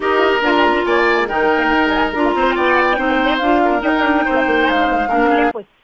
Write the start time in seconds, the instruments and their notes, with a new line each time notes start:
0.00 bassoon D#4, clarinet G4, oboe A#4, flute D#5
0.41 bassoon D4, clarinet F4, flute A#5
0.85 bassoon A#3, oboe D5, flute G#5
1.28 bassoon D#3, clarinet D#4, oboe A#4, flute G5
1.70 bassoon D#4
1.87 flute G#5
2.13 bassoon D4, clarinet F4, flute A#5
2.34 bassoon C4, oboe C5
2.54 bassoon B3, oboe D5, flute G5
2.96 bassoon C4, clarinet D#4, oboe C5
3.38 bassoon D4, clarinet F4, flute F5
3.64 oboe A#4
3.79 clarinet D#4, bassoon D#4, flute G5
4.03 bassoon D4
4.25 bassoon C4, oboe C5
4.46 bassoon A#3
4.67 bassoon G#3, flute F5
5.09 bassoon A#3, clarinet D4, oboe A#4
5.30 oboe G#4